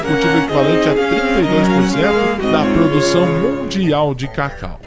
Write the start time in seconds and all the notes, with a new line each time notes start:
0.00 A#3 C#4 A#4 F#5
0.47 C4 D#4 G#4 D#5
0.96 C#4 F5
1.19 C4
1.40 C#4 A#4 D#5
1.46 F#3
1.69 F5
1.79 F#5
1.91 G#3 G#4 F5
2.14 A#3
2.38 G#2 C4 F#4 D#5
2.61 F4 C#5
2.88 C#3 G#3